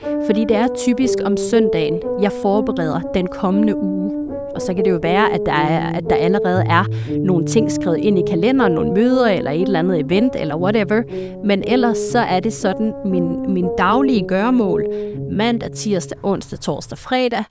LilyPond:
\new Staff \with { instrumentName = "tuba" } { \time 4/4 \tempo 4 = 119 d'4 b4 g4 a4 | b4 c'4 cis'4 d'4~ | d'8 cis'8 b8 a8 gis4 e4 | a4 a,4 d4 d'4 |
gis4 ais4 b4 c'4 | cis'4 cis4 fis4 gis4 | cis4 cis'4 c'4 ais8 gis8 | fis4 gis4 cis2 | }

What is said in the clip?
fordi det er typisk om søndagen, jeg forbereder den kommende uge. Og så kan det jo være, at der, er, at der allerede er nogle ting skrevet ind i kalenderen, nogle møder eller et eller andet event eller whatever. Men ellers så er det sådan min, min daglige gøremål mandag, tirsdag, onsdag, torsdag, fredag,